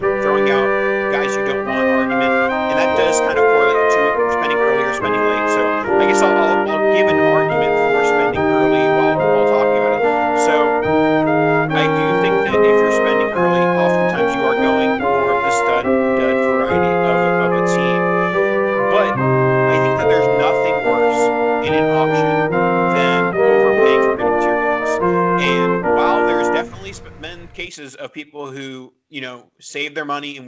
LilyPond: <<
  \new Staff \with { instrumentName = "trumpet" } { \time 4/4 \tempo 4 = 72 d''2 dis''8 f''8 g''4 | f''8 dis''8 d''4 c''4 ais'4 | dis''4 f''4 g''4 f''4~ | f''4 g''8 f''8 g''4 dis''4 |
gis''4 g''4 f''4 e''4 | f''4 d''2 c''4 | f''2 g''4 f''4 | dis''4 d''4 c''4 ais'4 | }
  \new Staff \with { instrumentName = "horn" } { \time 4/4 b'2 c''2~ | c''4 ais'4 dis'4 f'4 | g'4 gis'4 g'4 c''4 | ais'4. gis'8 ais'4 gis'8 ais'8 |
c''4 ais'4 gis'8 ais'8 c''4~ | c''2 b'4 g'4 | c''4 ais'2~ ais'8 a'8 | g'4 f'8 ais'4 a'8 f'4 | }
  \new Staff \with { instrumentName = "trombone" } { \time 4/4 g'2. dis'4 | f'4. g'8 gis'4 d'4 | dis'4. d'8 dis'2 | d'4 dis'4 cis'4 c'4 |
f'8 dis'8 cis'8 dis'8 f'4 g'4 | gis'2 g'8 f'8 dis'4~ | dis'4 d'4 dis'8 d'8 c'4 | ais8 c'8 d'8. dis'16 f'8 c'8 d'4 | }
  \new Staff \with { instrumentName = "tuba" } { \time 4/4 g2 c'4. ais8 | a4 ais4 gis4 g4~ | g8 dis8 ais4 dis4 gis4 | ais4 dis4. f16 g16 gis4 |
f4 ais8 c'8 cis'4 c'4 | f2 g4 c4 | a4 ais4 dis4 f4 | g8 a8 ais4 f4 ais4 | }
>>